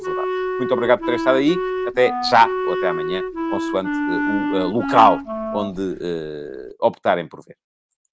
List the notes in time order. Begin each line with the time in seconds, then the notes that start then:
0.00 F#4
0.98 E4
1.44 F#4
1.93 B3
2.40 F#4
3.31 E4
3.80 D4
4.75 C#4
5.24 A3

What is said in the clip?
de Verdade. Muito obrigado por terem estado aí. Até já ou até amanhã, consoante o local onde uh, optarem por ver.